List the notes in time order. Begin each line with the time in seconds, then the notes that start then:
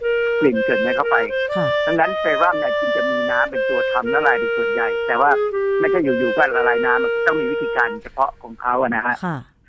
0.00 A#4
0.52 C5
1.02 A#4
1.28 C5
1.48 D5
2.00 D#5
2.50 D5
3.51 C5
4.03 A#4
5.26 G#4
5.51 G4
6.02 C5
6.50 A#4